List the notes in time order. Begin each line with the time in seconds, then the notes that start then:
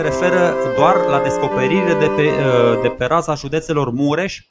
0.00 C3 E4 G4 C5
0.75 F3 D4 G#4
1.48 G3 G4 B4
2.23 C3 D#4 C5